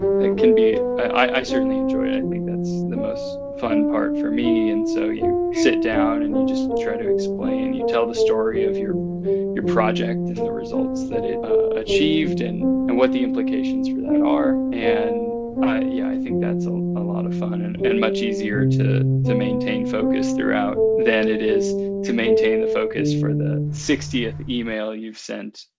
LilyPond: \new Staff \with { instrumentName = "tuba" } { \time 4/4 \tempo 4 = 81 g8 a8 b4 c'4 f4 | cis'4 d'4 e'4 f'8 e'8 | d'8 c'8 ais8 g8 c'8 ais8 a8 g8 | f8 g8 f4 ais8 c'8 ais8 a8 |
g8 f8 c'2 d'8 c'8 | ais4 c'4 f2 | g4 c4 b4 c'4 | a4 g4 a4 d4 | }